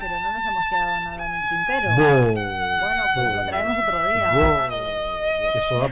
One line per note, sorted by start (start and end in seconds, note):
0.00 1.18 A5
1.18 2.35 G#5
2.35 3.52 F#5
3.52 4.69 E5
4.69 5.87 D#5